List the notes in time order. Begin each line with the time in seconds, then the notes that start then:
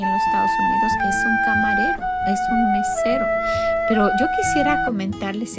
0.00 A5
0.98 G5
1.99 F#5
2.95 E5
3.93 F#5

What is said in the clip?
en los Estados Unidos, que es un camarero, es un mesero. Pero yo quisiera comentarles